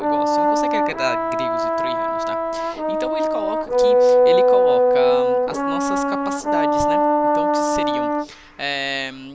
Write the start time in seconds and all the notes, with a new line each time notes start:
0.00 D4
0.93 E4
2.77 D#4
3.67 B3
5.53 C#4
6.43 D4